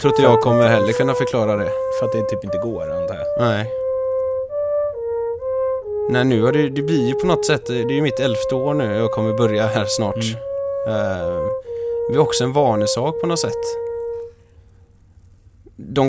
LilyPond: \new Staff \with { instrumentName = "horn" } { \time 4/4 \tempo 4 = 134 a'4 d''8 c''8 b'4 c''4~ | c''4. d''8 cis''4 d''4 | c''2 d''4 ais'4 | c''4 gis'4 ais'4 gis'4~ |
gis'4 ais'4 c''2~ | c''2. cis''4~ | cis''4 c''4 ais'2 | c''4 ais'2. | }